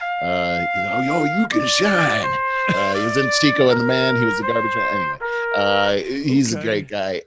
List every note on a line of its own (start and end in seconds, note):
0.00 1.48 F5
1.51 2.22 D5
2.22 2.94 C5
2.94 3.68 D5
3.70 4.42 A#4
4.42 5.16 C5
5.20 5.94 A#4